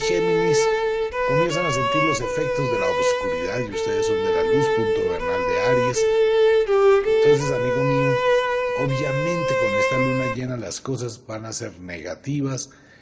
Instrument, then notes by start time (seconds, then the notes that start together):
violin
0.00 A4
1.11 B4
1.49 C#5
2.20 B4
3.71 A4
5.19 B4
5.94 A4
6.66 G4
7.04 A4
7.39 B4
8.88 C5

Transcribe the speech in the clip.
Géminis, comienzan a sentir los efectos de la oscuridad y ustedes son de la luz punto vernal de Aries. Entonces, amigo mío, obviamente con esta luna llena las cosas van a ser negativas,